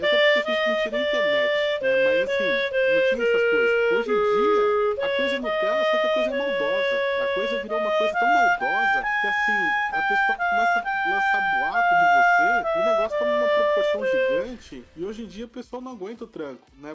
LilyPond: \new Staff \with { instrumentName = "clarinet" } { \time 4/4 \tempo 4 = 133 d''4 dis''4 d''2 | c''4 cis''4 c''4 ais'4~ | ais'4 gis'2 cis''4 | dis''2 cis''2~ |
cis''4 dis''4 f''4 g''4 | gis''2 g''4 f''4 | g''2 f''2 | e''4 d''2 c''4 | }